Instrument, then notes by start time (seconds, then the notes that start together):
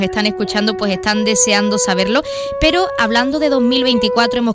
horn
0.00 F#4
1.12 B4
2.22 C#5
3.34 B4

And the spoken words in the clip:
están escuchando pues están deseando saberlo. Pero hablando de 2024 hemos